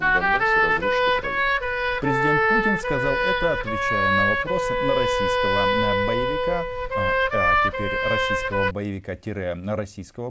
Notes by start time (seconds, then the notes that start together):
0.00 F#4
0.19 G4
0.39 A4
0.81 B4
1.23 C#5
1.60 B4
2.03 A4
2.83 B4
3.66 C#5
4.46 B4
6.90 C5
7.30 D5
7.72 C5
8.51 B4